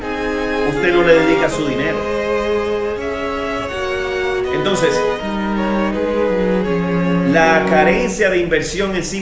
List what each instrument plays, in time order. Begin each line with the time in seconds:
0.00 cello C4, viola D#4, violin G#4 G#5
0.74 cello C#4, viola F4, violin F5
1.13 viola G4, violin A#4
1.49 cello G#3, viola G#4, violin C5 D#5
2.96 cello C#4, violin C#5 E5
3.68 cello A#3, viola F#4, violin F#5
4.44 cello B3, violin B4 D#5
4.81 viola G#4
5.18 cello G3, viola D#4, violin A#4
5.56 violin C#5
5.92 cello G#3, violin G#4 B4
6.29 cello F#3
6.63 cello F3, viola C#4, violin C#5
7.39 cello F#3, violin F#4 A#4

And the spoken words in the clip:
Usted no le dedica su dinero. Entonces, la carencia de inversión en sí